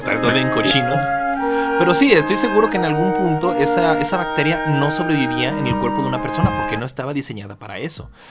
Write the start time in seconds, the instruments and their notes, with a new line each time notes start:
0.00 bassoon C4, clarinet D#4, oboe G#4, flute D#5
0.68 bassoon C#4, clarinet C#4, flute F5
1.35 bassoon A#3, oboe A#4, flute G5
2.04 bassoon G#3, clarinet D#4, oboe C5, flute G#5
2.71 bassoon D#3, oboe A#4, flute F#5
3.40 bassoon A#3, clarinet D4, flute F5
4.09 clarinet D#4, bassoon D#4, flute G5
5.48 bassoon G3, flute A#5
6.13 bassoon G#3, oboe C5, flute G#5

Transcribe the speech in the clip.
Todos bien cochinos. Pero sí, estoy seguro que en algún punto esa, esa bacteria no sobrevivía en el cuerpo de una persona porque no estaba diseñada para eso.